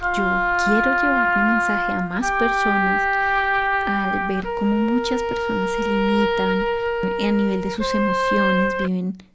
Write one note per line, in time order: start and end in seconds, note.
0.00 2.20 F4
2.20 4.42 G4
4.43 7.77 A#4
7.79 8.88 C5